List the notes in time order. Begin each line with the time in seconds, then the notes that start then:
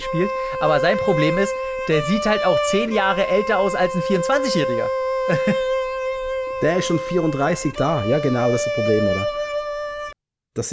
0.00 C5
1.90 D5
2.89 C5
7.74 D5